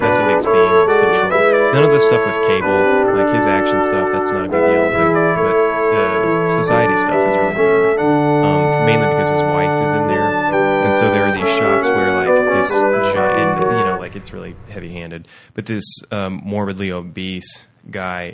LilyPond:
<<
  \new Staff \with { instrumentName = "trumpet" } { \time 4/4 \tempo 4 = 137 b'4 cis''4 d''4 e''8 d''8 | cis''2 b'4 a'4~ | a'2~ a'16 e''4. d''16~ | d''16 cis''2. d''8.~ |
d''16 e''2 fis''4.~ fis''16~ | fis''2. a''4 | g''2 e''4 fis''4 | d''4 b'4 d''4 cis''4 | }
  \new Staff \with { instrumentName = "horn" } { \time 4/4 fis'8 gis'8 a'2 b'4 | a'2 g'4. fis'8~ | fis'2~ fis'16 e'4 gis'8.~ | gis'16 a'2.~ a'8.~ |
a'16 b'4 a'2~ a'8.~ | a'1 | b'2 a'8 g'8 fis'4~ | fis'4 b'2 ais'4 | }
  \new Staff \with { instrumentName = "trombone" } { \time 4/4 d'4 e'4 fis'4 e'4~ | e'2 d'2~ | d'2~ d'16 b4 e'8.~ | e'2.~ e'16 d'8.~ |
d'4~ d'16 cis'4 d'4.~ d'16~ | d'1~ | d'2 cis'2 | b8 cis'8 d'8 e'8 fis'2 | }
  \new Staff \with { instrumentName = "tuba" } { \time 4/4 b4 a4 gis8 fis8 gis4 | a2 b8 c'8 d'4~ | d'2~ d'16 gis4 e8.~ | e16 a2 e4 fis8.~ |
fis16 g4 a4 d4.~ d16~ | d2. fis4 | g2 a4 ais4 | b4 g4 fis8 e8 fis4 | }
>>